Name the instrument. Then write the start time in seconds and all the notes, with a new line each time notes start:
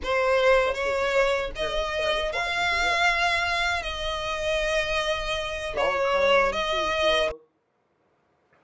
violin
0.03 C5
0.74 C#5
1.55 D#5
2.32 F5
3.82 D#5
5.77 C#5
6.52 D#5